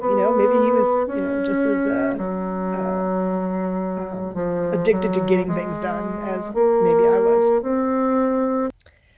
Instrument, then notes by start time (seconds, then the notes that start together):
bassoon
0.00 B3
1.07 C#4
2.18 F#3
4.34 F3
4.90 F#3
5.47 G#3
6.54 A#3
7.62 C4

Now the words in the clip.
You know, maybe he was, you know, just as uh, uh, um, addicted to getting things done as maybe I was.